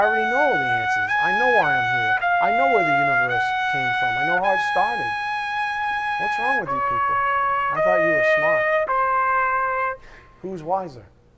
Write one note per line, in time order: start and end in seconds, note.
0.00 1.08 F#5
1.08 1.63 G#5
1.63 2.19 F#5
2.21 3.28 F5
3.28 4.39 F#5
4.42 6.65 G#5
6.66 7.75 C#5
7.75 8.86 D#5
8.87 9.98 C5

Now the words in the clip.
already know all the answers. I know why I'm here. I know where the universe came from. I know how it started. What's wrong with you people? I thought you were smart. Who's wiser?